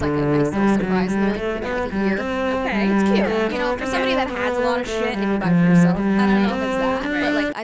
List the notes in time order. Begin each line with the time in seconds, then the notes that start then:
0.00 D3
0.52 G3
0.81 F#3
1.08 G3
1.35 A3
1.62 B3
1.90 G3
2.17 C4
2.71 G3
3.25 A3
3.51 B3
3.79 C4
4.29 B3
4.86 A3
5.13 G3
5.43 F3
5.95 G3
6.49 C4
7.02 D4